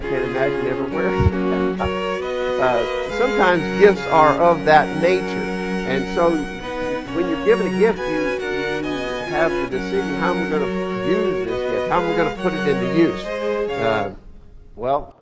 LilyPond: <<
  \new Staff \with { instrumentName = "violin" } { \time 4/4 \tempo 4 = 136 gis'2 ais'4 fis'4 | cis''4 dis''2 f''4 | fis''4 f''4 fis''2~ | fis''1~ |
fis''4 ais''4 gis''4 fis''4 | gis''2 fis''2 | cis''2 dis''4 f''4 | fis''4 dis''2 f''4 | }
  \new Staff \with { instrumentName = "violin" } { \time 4/4 f'2 fis'4 cis'4 | ais'4 b'2. | ais'4 gis'4 ais'2~ | ais'2. b'4 |
cis''4. ais'8 b'4 ais'4 | dis''4 cis''8 b'8 ais'2~ | ais'2 b'2 | cis''2 c''4 cis''4 | }
  \new Staff \with { instrumentName = "viola" } { \time 4/4 cis'2. ais4 | fis'2. gis'4 | cis'1~ | cis'2. dis'4 |
cis'4 fis'2.~ | fis'4 f'4 cis'2 | fis'2. gis'4 | ais'2 gis'2 | }
  \new Staff \with { instrumentName = "cello" } { \time 4/4 cis2 fis2~ | fis4 b4 ais4 gis4 | fis4 cis4 fis2~ | fis2. b4 |
ais4 fis4 b8 cis'8 d'4 | b4 cis'4 fis2~ | fis2 b4 gis4 | fis2 gis4 cis4 | }
>>